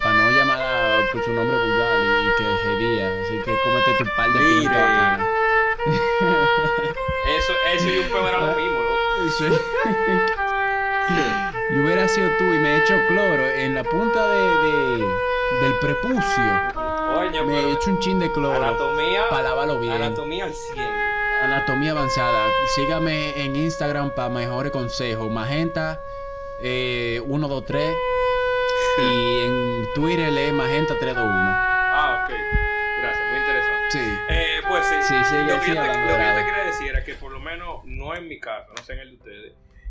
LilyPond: \new Staff \with { instrumentName = "oboe" } { \time 4/4 \tempo 4 = 52 d''8 c''8 ais'2 c''8 d''8 | g'8 a'8 ais'4 c''4 ais'4~ | ais'8 a'8 g'4 a'2 | ais'4 b'4 g'8 dis'8 ais'4~ |
ais'2 gis'4 c''4 | cis''1 | b'2 ais'4 fis'4 | gis'2 g'4 gis'4 | }